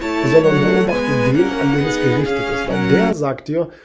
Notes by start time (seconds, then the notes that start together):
0.00 A3 E4 C#5 A5
0.43 F#3 A3 F#5
0.87 G#3 B3 B4 G#5
1.33 A#3 C#4 A#4 F#5
1.79 B3 D#4 G#4
2.24 C#4 F5
2.69 F#3 A#4 F#5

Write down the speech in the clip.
sondern beobachte den, an den es gerichtet ist, weil der sagt dir,